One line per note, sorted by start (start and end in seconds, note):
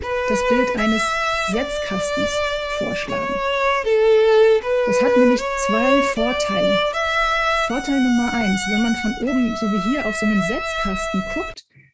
0.02 0.77 B4
0.77 1.53 E5
1.53 3.07 D5
3.08 3.84 C#5
3.84 4.61 A4
4.62 5.38 B4
5.38 6.15 C#5
6.16 6.93 D5
6.93 7.69 E5
7.69 9.23 F#5
9.26 11.54 E5